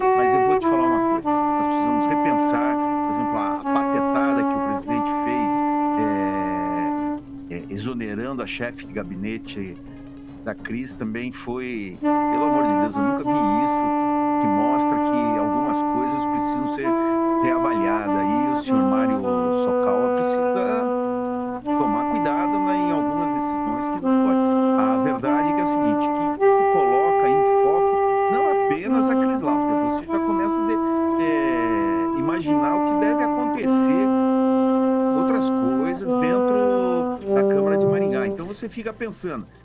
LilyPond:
\new Staff \with { instrumentName = "saxophone" } { \time 4/4 \tempo 4 = 50 fis'8 e'8 d'2 cis'4 | d'2 cis'2~ | cis'2 d'8. cis'16 d'4~ | d'2 e'4 d'8 c'8 |
b2 d'2 | c'4 d'4 g'2 | c'8 d'8 e'2 d'4 | c'2 b4 g4 | }